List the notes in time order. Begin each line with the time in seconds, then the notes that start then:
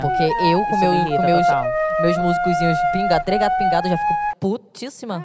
0.00 F#5
0.28 A#5
0.54 G#5
1.09 F5
1.62 D#5
2.15 F5
3.25 F#5
3.78 G#5